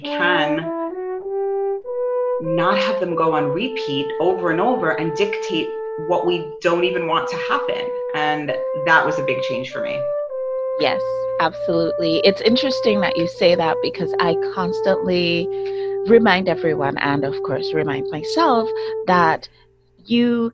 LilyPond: \new Staff \with { instrumentName = "horn" } { \time 4/4 \tempo 4 = 99 d'4 e'8 fis'8 g'4 b'4 | c''4 b'4 a'2~ | a'2. b'4~ | b'2 c''2 |
d''4 c''2 d''4~ | d''8 c''4. b'4 g'4 | a'4 g'2 fis'4 | g'2 a'4. g'8 | }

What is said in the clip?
can not have them go on repeat over and over and dictate what we don't even want to happen. And that was a big change for me. Yes, absolutely. It's interesting that you say that because I constantly remind everyone and of course remind myself that you